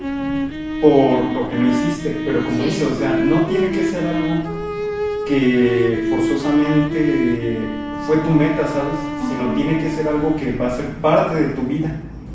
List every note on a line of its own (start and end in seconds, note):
0.00 0.49 C#4
0.50 1.48 D#4
1.51 1.97 D4
1.97 2.96 D#4
2.98 3.46 E4
3.46 3.70 F#4
3.70 3.94 E4
3.94 4.43 D#4
4.44 5.42 G#4
5.42 5.91 F#4
5.91 6.40 E4
6.41 6.89 D4
6.89 7.38 E4
7.39 10.71 D4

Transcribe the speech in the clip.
por lo que no hiciste, pero como dices, o sea, no tiene que ser algo que forzosamente fue tu meta, ¿sabes? Sino tiene que ser algo que va a ser parte de tu vida.